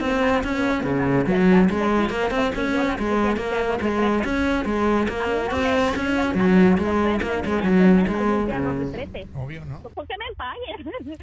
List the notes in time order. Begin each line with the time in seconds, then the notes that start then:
0.00 C4
0.44 C#4
0.83 C#3
1.26 F#3
1.69 G#3
2.09 A#3
2.30 C4
2.55 C#4
2.98 G#3
3.36 A#3
3.81 G#3
4.24 C#4
4.65 G#3
5.08 A#3
5.50 C4
5.95 C#4
6.34 F#3
6.77 G#3
7.22 A#3
7.45 G#3
7.62 F#3
8.08 G#3
8.51 C#3